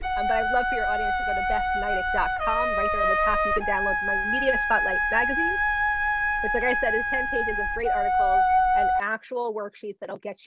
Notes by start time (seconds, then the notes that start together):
0.02 F#5
2.39 D#5
3.59 G#5
7.82 F#5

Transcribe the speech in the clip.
um, but I'd love for your audience to go to bethnydick.com. Right there on the top, you can download my Media Spotlight magazine, which, like I said, is 10 pages of great articles and actual worksheets that'll get